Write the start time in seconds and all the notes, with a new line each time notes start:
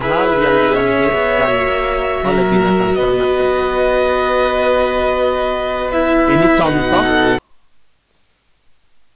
0.00 E4 G#4 B4 E5
0.38 D#4
0.73 C#4 C#5
1.12 B3
1.46 A#3 F#4
2.23 F#3 A#4
2.94 B3 B4 D#5
5.92 E4 E5
6.64 B2 D#4 F#5
7.02 A4